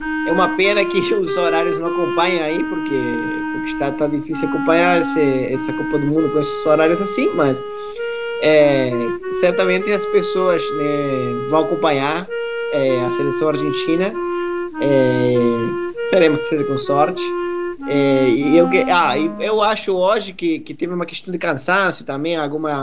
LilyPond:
\new Staff \with { instrumentName = "clarinet" } { \time 4/4 \tempo 4 = 98 dis'4 f'4 g'4 f'4 | dis'2. cis'4~ | cis'4 dis'4 gis'2~ | gis'4 ais'4 dis'8 f'8 fis'8 ais'8 |
gis'1 | ais'4 f'4 fis'4 f'4 | dis'4 f'4 ais'4 gis'8 fis'8 | f'4 cis'4 c'4 gis4 | }